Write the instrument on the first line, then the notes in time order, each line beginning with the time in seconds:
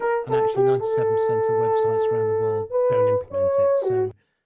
horn
0.00 A#4
0.29 A4
0.55 G4
0.79 A4
2.70 B4
3.30 C#5
3.82 F#4